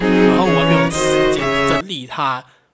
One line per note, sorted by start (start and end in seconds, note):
0.00 0.45 F#3
0.00 0.45 C4
0.00 0.43 D#4
0.00 0.42 G#4
0.43 0.91 E3
0.43 0.91 C#4
0.43 0.66 G#4
0.43 0.90 C#5
0.68 0.91 A#4
0.90 1.37 D#3
0.90 1.39 F#4
0.90 1.36 C5
0.90 1.35 D#5
1.36 1.81 C#3
1.36 1.81 G#4
1.36 1.81 C#5
1.36 1.81 E5